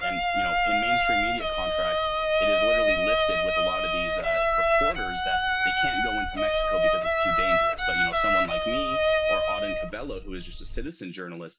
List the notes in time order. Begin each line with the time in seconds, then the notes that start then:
0.00 F5
1.40 D#5
4.23 E5
4.95 F#5
6.36 D#5
7.04 E5
7.78 F#5
8.12 E5
8.48 D#5